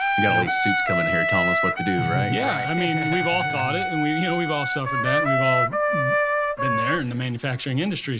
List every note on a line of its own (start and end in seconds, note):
0.00 0.44 G5
0.46 0.86 F#5
0.86 1.74 E5
1.76 4.82 F#5
4.84 5.04 C#5
5.04 5.25 D5
5.25 5.69 E5
5.72 6.57 D5
6.57 7.01 C#5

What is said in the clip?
you got you all know, these suits coming here telling us what to do, right? yeah. Right. I mean, we've all thought it and we you know, we've all suffered that and we've all been there in the manufacturing industry.